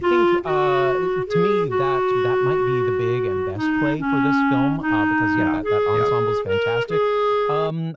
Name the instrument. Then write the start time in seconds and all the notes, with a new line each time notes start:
clarinet
0.01 F4
0.43 F#4
1.27 G#4
1.68 F#4
3.55 D#4
3.98 C#4
4.79 D#4
5.62 G#4
6.45 A#4
6.88 G#4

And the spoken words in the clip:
think uh, to me that that might be the big and best play for this film uh, because yeah, Yeah, that that yeah. fantastic. Um,